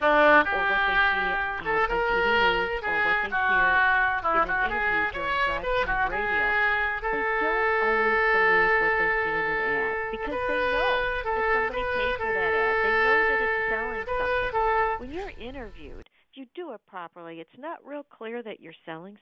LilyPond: \new Staff \with { instrumentName = "oboe" } { \time 4/4 \tempo 4 = 128 d'4 g'2~ g'8 a'8 | ais'2 gis'4 fis'4~ | fis'4 e'8 fis'8 gis'4 cis''4 | b'8 fis'8 gis'2 a'4~ |
a'1~ | a'2 b'2 | a'4 b'4 a'2~ | a'2 b'4 a'4 | }